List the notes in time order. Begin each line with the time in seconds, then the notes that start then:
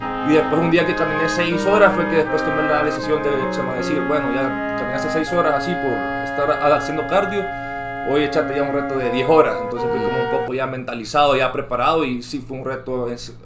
0.00 G#2 C4 D#4 G#4
0.74 G#3 D#4 G#4 C5
1.49 G3 A#4
1.89 G#4
2.23 C4 G4 D#5
2.98 G#3 G#4 C5
3.39 F#3
3.74 F3 C#4 C#5
4.10 C#3
4.47 G#3 D#5
4.88 C4
5.25 C#3 C#4 F5
8.25 C#4
9.00 B3
9.74 A#3 A#4 F#5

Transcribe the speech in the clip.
Y después un día que caminé seis horas fue que después tomé la decisión de se me decir, bueno, ya caminaste seis horas así por estar haciendo cardio, hoy échate ya un reto de 10 horas. Entonces fui Mm. como un poco ya mentalizado, ya preparado y sí fue un reto, en,